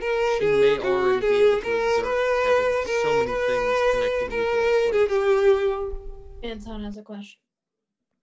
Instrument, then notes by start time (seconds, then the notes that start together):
violin
0.00 A#4
0.40 G#4
0.83 F#4
1.21 G#4
1.63 A#4
2.03 B4
2.86 A#4
3.26 B4
4.30 A#4
4.92 G#4
5.09 G4